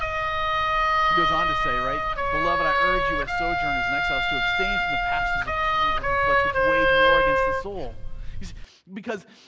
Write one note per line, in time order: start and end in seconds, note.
0.00 2.16 D#5
2.16 3.25 C#5
3.27 5.45 F5
5.46 6.00 D#5
6.02 6.54 C#5
6.54 7.63 C5